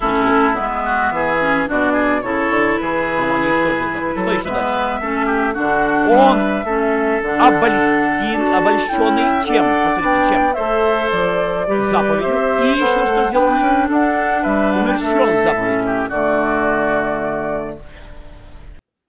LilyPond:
<<
  \new Staff \with { instrumentName = "flute" } { \time 4/4 \tempo 4 = 108 a'4 e''2 d''4 | cis''4 b'2. | e''2 fis''4 e''4~ | e''4 fis''2 a''4 |
g''4 fis''4 g''4 e''4 | d''2 e''4 fis''4 | g''4 fis''4 e''8 fis''16 g''16 e''4~ | e''4 d''2. | }
  \new Staff \with { instrumentName = "oboe" } { \time 4/4 e'4. fis'8 gis'4 fis'8 gis'8 | a'4 gis'2~ gis'8 a'8 | b'4 a'8 g'8 fis'4 b'4 | a'1~ |
a'8 e''8 d''2 c''4~ | c''4 b'4 c''2 | b'4 a'4 b'4 a'4~ | a'8 g'8 fis'2. | }
  \new Staff \with { instrumentName = "clarinet" } { \time 4/4 cis'4 b4. cis'8 d'4 | e'1 | b4 cis'4 d'2 | cis'4 d'2 fis'4 |
e'4 a'4 d'4 a'4~ | a'4 g'2 a'4 | d'1 | cis'4 a2. | }
  \new Staff \with { instrumentName = "bassoon" } { \time 4/4 a4 gis4 e4 b,4 | cis8 d8 e2~ e8 fis8 | gis4 a4 d4 g4 | a4 d2 d'4 |
cis'4 d'4 b4 a4 | f4 g4 c'4 b8 a8 | b8 cis'8 d'4 g4 a4 | a,4 d2. | }
>>